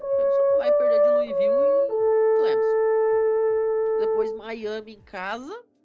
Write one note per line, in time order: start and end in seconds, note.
0.00 0.63 C#5
0.63 1.27 D5
1.27 1.89 C#5
1.89 4.44 A4